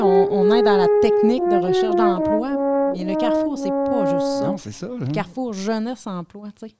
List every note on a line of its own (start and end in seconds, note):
0.00 0.27 G4
0.27 1.35 G#4
1.37 1.63 F4
1.63 1.88 F#4
1.88 2.15 F4
2.15 2.42 D#4
2.43 2.97 C#4
2.99 3.51 D#4
3.51 4.59 C#4